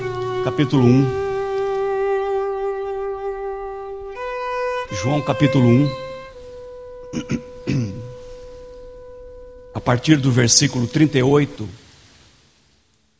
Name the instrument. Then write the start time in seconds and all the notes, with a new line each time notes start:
violin
0.00 F#4
0.72 G4
4.15 B4
4.88 C5
6.32 B4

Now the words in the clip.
capítulo 1. João, capítulo 1. A partir do versículo 38